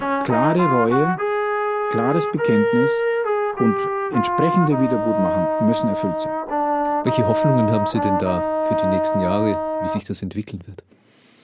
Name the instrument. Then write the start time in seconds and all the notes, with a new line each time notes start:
trombone
0.00 C#4
0.29 D#4
0.58 F4
0.91 F#4
1.17 G#4
2.37 A#4
3.24 G#4
3.56 G4
4.13 F4
4.70 D#4
6.49 D4
7.05 D#4
7.94 D4
8.23 D#4